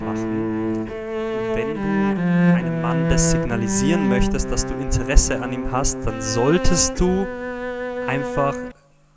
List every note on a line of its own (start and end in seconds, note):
0.00 0.87 A2
0.89 1.75 A3
1.75 2.16 G3
2.16 2.59 F3
2.61 3.48 E3
3.48 4.35 G3
4.35 6.08 C3
6.08 6.95 C4
6.98 8.72 B3